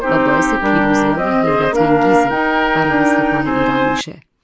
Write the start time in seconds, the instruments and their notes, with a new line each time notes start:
0.00 bassoon C4, clarinet D#4, oboe G4, flute C5
0.60 bassoon G3, clarinet D4, flute A#4
1.15 bassoon C4, clarinet C4, flute D#5
1.43 clarinet G#4, oboe C5
1.71 bassoon A#3, clarinet D4, oboe A#4, flute F5
2.29 bassoon D#4, clarinet D#4, flute G5
2.88 bassoon D4
3.44 bassoon C4, oboe C5, flute G#5